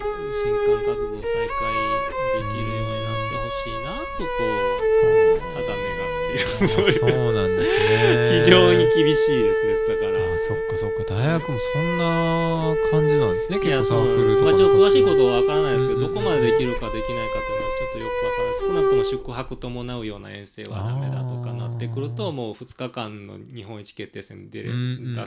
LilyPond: \new Staff \with { instrumentName = "viola" } { \time 4/4 \tempo 4 = 100 gis'2 ais'8 cis''4 c''8 | cis''2. b'4 | a'4 b'2 a'4~ | a'1~ |
a'2. b'4~ | b'4 a'4. g'4.~ | g'2. a'8. b'16 | c''2 b'4 g'4 | }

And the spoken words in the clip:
新刊活動再開できるようになってほしいなとこうただ願っていそうなんですね。非常に厳しいですねだから。あそっかそっか。大学もそんな感じなんですね結構サークルとかのまあちょっと詳しいことはは分からないですけど、どこまでできるかできないかっていうのはちょっとよく分からない。少なくとも宿泊伴うような遠征はダメだとかなってくるともう2日間の日本一決定戦で出うんうん。